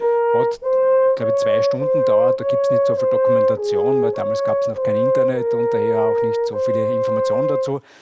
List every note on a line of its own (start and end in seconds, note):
0.00 0.58 A#4
0.62 1.17 C5
1.17 1.77 C#5
1.78 2.38 C5
2.38 2.97 C#5
2.97 3.56 C5
3.56 4.13 G#4
4.13 4.73 C#5
4.74 5.34 C5
5.34 6.52 A#4
6.52 7.71 C5